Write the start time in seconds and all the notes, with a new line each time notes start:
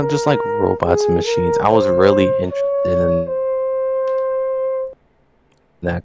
0.00 A#4
0.83 G#4
1.24 A#4
1.66 C5
2.48 C#5
3.26 C5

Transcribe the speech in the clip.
of just like robots and machines. I was really interested in that